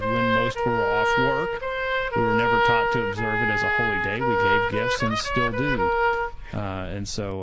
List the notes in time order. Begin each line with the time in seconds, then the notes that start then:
0.00 C5
0.55 A#4
1.61 C5
2.11 A#4
3.16 G#4
4.19 A#4
4.72 B4
4.98 C#5
5.09 D#5
5.24 C#5
5.52 B4
5.77 A#4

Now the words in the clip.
when most were off work. We were never taught to observe it as a holy day. We gave gifts and still do. Uh, and so